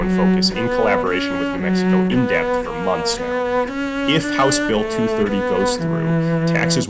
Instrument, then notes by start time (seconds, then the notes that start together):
cello
0.00 F#3
0.54 B3
1.07 C#4
1.59 F#3
2.14 B3
2.65 A#3
3.17 B3
3.68 C#4
4.20 D4
4.74 A3
5.27 B3
5.78 E3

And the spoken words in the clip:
in Focus in collaboration with New Mexico in depth for months now. If House Bill 230 goes through, taxes